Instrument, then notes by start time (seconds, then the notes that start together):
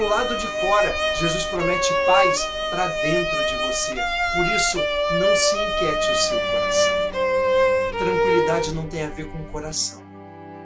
violin
0.00 D#5
1.59 C#5
2.37 D#5
3.95 F5
4.76 D5
5.54 D#5
6.31 D5
7.13 C5
7.92 A#4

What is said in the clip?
o lado de fora. Jesus promete paz para dentro de você. Por isso, não se inquiete o seu coração. Tranquilidade não tem a ver com o coração.